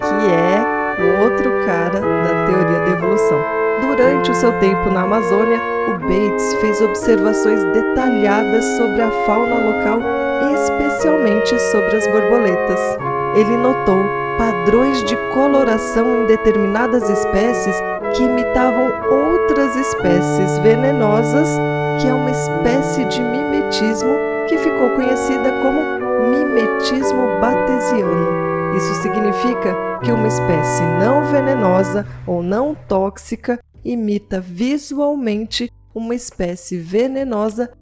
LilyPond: <<
  \new Staff \with { instrumentName = "trumpet" } { \time 4/4 \tempo 4 = 60 d''2 e''8 d''8 c''4~ | c''4 cis''4 c''4 ais'4 | fis''4 f''4 fis''8 f''8 dis''4~ | dis''4 cis''2.~ |
cis''4 dis''4 e''4 cis''4 | fis''1 | e''4 fis''4 d''4 b'4 | cis''2 b'2 | }
  \new Staff \with { instrumentName = "horn" } { \time 4/4 a'4 b'2 a'4~ | a'4 ais'4 gis'4 g'4 | gis'2 cis''2 | c''4 gis'2. |
a'2 b'4 a'4~ | a'1~ | a'8 g'8 fis'2 b'4~ | b'4 ais'4 fis'2 | }
  \new Staff \with { instrumentName = "trombone" } { \time 4/4 fis'4 g'4 gis'4 e'4 | f'2 dis'2~ | dis'4 f'8 dis'8 cis'4 ais'4 | gis'8 fis'8 f'2 e'4~ |
e'4 fis'4 e'2 | d'1~ | d'8 cis'4. b8 cis'8 d'4 | g'4 fis'8 e'8 d'2 | }
  \new Staff \with { instrumentName = "tuba" } { \time 4/4 d'4 g4 e4 a4 | f4 ais4 c'8 cis'8 dis'4 | c'4 cis'8 c'8 ais8 gis8 fis4 | gis4 cis2 cis'8 b8 |
a4 gis8 fis8 gis4 a4 | d2~ d8 e8 fis8 g8 | a4 ais4 b8 a8 g8 fis8 | e4 fis4 b,2 | }
>>